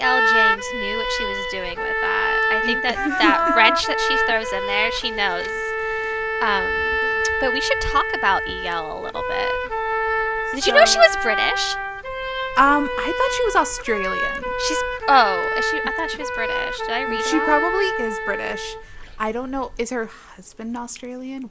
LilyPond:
\new Staff \with { instrumentName = "oboe" } { \time 4/4 \tempo 4 = 102 a'4 b'2 a'4~ | a'4 g'16 fis'16 e'4 a'4 b'8~ | b'8 a'2.~ a'8~ | a'2.~ a'8 b'8~ |
b'8 a'4. g'2~ | g'8 c''4 b'2 cis''8~ | cis''8 b'4 a'2 b'8~ | b'8 a'2.~ a'8 | }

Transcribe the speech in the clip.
L. James knew what she was doing with that. I think that that wrench that she throws in there, she knows. Um, but we should talk about E. L. a little bit. Did you know she was British? Um, I thought she was Australian. She's. Oh, is she? I thought she was British. Did I read She wrong? probably is British. I don't know. Is her husband Australian?